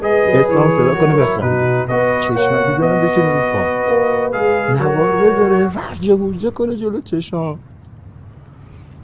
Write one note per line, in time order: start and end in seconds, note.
0.00 0.23 G#3
0.00 0.93 G#4
0.00 0.94 B4
0.00 0.49 D#5
0.25 0.48 F#3
0.48 0.95 E3
0.48 1.40 C#5
0.93 1.41 F#3
0.93 1.16 F#4
0.93 1.41 A#4
1.18 1.41 E4
1.40 1.88 B2
1.40 1.88 D#4
1.40 1.89 F#4
1.40 1.87 B4
1.87 2.34 B3
1.87 4.32 F#4
1.87 2.34 B4
1.87 2.34 D#5
2.34 2.80 A#3
2.34 2.81 C#5
2.34 2.81 F#5
2.80 3.85 B3
2.80 4.79 B4
2.80 4.31 D#5
3.87 4.34 A#3
4.31 4.76 G#3
4.31 4.78 G#4
4.31 4.78 F5
4.76 5.69 F#3
4.76 5.72 A#4
4.76 5.72 C#5
4.82 5.75 F#4